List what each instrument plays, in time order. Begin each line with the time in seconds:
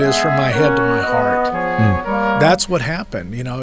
0.00 bassoon G#3, clarinet B3, oboe G#4, flute E5
0.50 bassoon A#3, clarinet C#4, oboe F#4, flute C#5
1.00 bassoon B3, clarinet B3, flute D#5
1.51 bassoon F3, oboe G#4, flute C#5
2.04 bassoon G3, clarinet A#3, oboe A#4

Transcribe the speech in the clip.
is from my head to my heart. Mm that's what happened. You know,